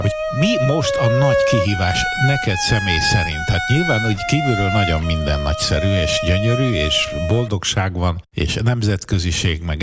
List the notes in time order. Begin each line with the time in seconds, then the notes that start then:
0.00 D#5
0.83 C#5
1.66 F#5
2.48 G#5
3.31 F#5
4.17 F5
5.03 D#5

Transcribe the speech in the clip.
Hogy mi most a nagy kihívás neked személy szerint? Hát nyilván, hogy kívülről nagyon minden nagyszerű és gyönyörű, és boldogság van, és nemzetköziség meg